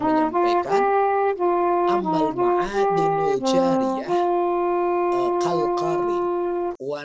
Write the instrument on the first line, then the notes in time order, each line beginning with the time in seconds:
saxophone
0.00 D#4
0.30 F4
0.67 G4
1.35 F4
2.01 D#4
2.33 F4
2.71 G4
3.37 C4
4.03 F4